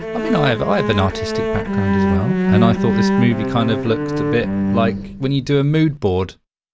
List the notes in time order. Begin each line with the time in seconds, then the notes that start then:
0.00 A3
0.55 G#3
1.10 A3
1.66 G3
2.19 F#3
2.75 G3
3.29 C3
3.86 D3
4.42 G2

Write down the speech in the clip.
I mean, I have I have an artistic background as well, and I thought this movie kind of looked a bit like when you do a mood board,